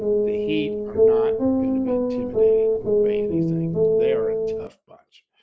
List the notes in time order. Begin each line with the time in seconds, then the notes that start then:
0.00 G#3
0.95 A3
1.39 C4
1.85 B3
2.33 A3
2.84 G#3
3.29 E3
3.73 A3